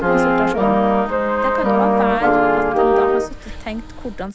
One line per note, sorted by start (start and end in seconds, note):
0.00 0.56 F3
0.00 0.54 C4
0.00 0.55 F4
0.00 0.53 G#4
0.53 1.06 G3
0.53 1.07 A#3
0.53 2.20 D#4
0.53 1.07 A#4
1.06 1.61 G#3
1.06 1.62 G#3
1.06 1.64 C5
1.62 2.16 G3
1.62 3.26 A#3
1.62 2.19 A#4
2.19 2.73 D3
2.19 2.74 F4
2.19 2.72 G#4
2.72 3.27 D#3
2.72 3.31 D#4
2.72 3.26 G4